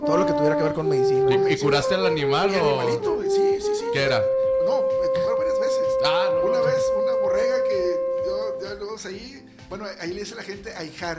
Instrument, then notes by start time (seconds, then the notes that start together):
horn
0.01 D4
0.81 G4
1.59 G#4
1.80 C5
1.99 A#4
2.19 G#4
2.39 G4
2.59 A4
2.80 A#4
2.99 G#4
3.21 G4
3.60 G#4
3.79 A#4
4.01 C5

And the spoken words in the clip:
Todo lo que tuviera que ver con medicina. ¿Y, y curaste al animal o...? animalito, güey, sí, sí, sí. ¿Qué era? No, me tocó varias veces. Ah, no, Una no. vez, una borrega que yo, ya luego ahí, bueno, ahí le dice la gente ahijar